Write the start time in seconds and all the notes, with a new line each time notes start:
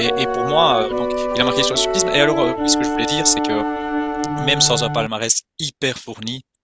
0.00 A#3 F#4 C#5 F#5
0.86 B3 B4 D5
1.29 G4
1.71 C#4 F#4 A4 E5
2.15 E4
2.56 D4 F#5
4.23 D3